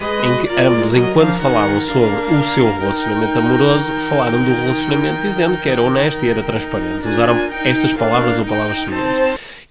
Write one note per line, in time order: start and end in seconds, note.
0.00 0.46 G#3
0.00 0.23 G#4
0.00 0.46 B4
0.00 0.44 D#5
0.25 0.47 F#4
0.44 0.70 A#3
0.44 0.90 F4
0.44 8.92 A#4
0.44 0.90 D5
0.70 0.93 G#3
0.90 1.15 F#3
0.90 1.13 F#4
0.90 1.16 D#5
1.15 1.39 F3
1.15 1.40 D4
1.15 1.39 F5
1.39 1.87 D#3
1.39 1.87 D#4
1.39 1.86 F#5
1.87 2.79 A#3
1.87 2.79 D4
1.87 2.79 F5
2.79 7.01 D#4
2.79 3.73 D#4
2.79 7.01 G5
3.75 6.56 D#3
6.58 7.01 D#4
7.01 7.48 D4
7.01 7.50 F4
7.01 7.51 G#5
7.48 7.94 D#4
7.48 7.97 D#4
7.48 7.96 G5
7.96 8.42 A#3
7.96 8.42 D4
7.96 8.43 F5
8.42 9.35 D#4
8.42 8.89 D#4
8.42 8.90 G5
8.90 9.37 C4
8.90 9.37 C5
8.90 9.37 A5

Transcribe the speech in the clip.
em que ambos, enquanto falavam sobre o seu relacionamento amoroso, falaram do relacionamento dizendo que era honesto e era transparente. Usaram estas palavras ou palavras semelhantes.